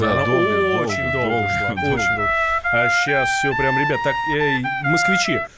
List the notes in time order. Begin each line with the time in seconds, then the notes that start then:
0.01 D5
0.88 E5
1.29 F5
1.76 G5
1.97 F5
2.18 E5
2.63 F5
3.07 G5
3.51 A5
3.93 A#5
4.38 A5
4.63 G5
4.83 F5
5.24 E5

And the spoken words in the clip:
Да, Она долго, очень долго, долго, долго шла, долго. очень долго. А сейчас все прям, ребят, так, э, москвичи,